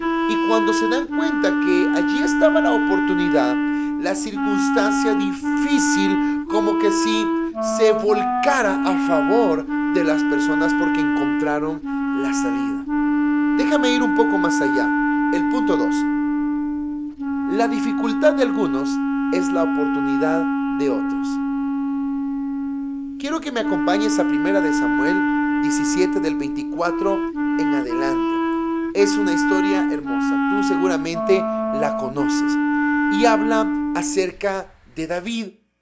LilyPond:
\new Staff \with { instrumentName = "clarinet" } { \time 4/4 \tempo 4 = 56 e'4 d'2. | cis'4 d'4 e'4 a8 b8 | cis'4 d'2 cis'4 | d'1 |
cis'1~ | cis'2 d'2~ | d'4 e'8 d'8 e'4 d'4 | cis'4 a4 d'2 | }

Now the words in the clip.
y cuando se dan cuenta que allí estaba la oportunidad, la circunstancia difícil como que si se volcara a favor de las personas porque encontraron la salida. Déjame ir un poco más allá. El punto 2. La dificultad de algunos es la oportunidad de otros. Quiero que me acompañes a Primera de Samuel 17 del 24 en adelante. Es una historia hermosa, tú seguramente la conoces. Y habla acerca de David,